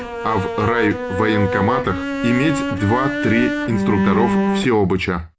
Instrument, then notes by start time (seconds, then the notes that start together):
cello
0.00 A#3
0.91 B3
1.87 C#4
2.77 D4
3.70 G3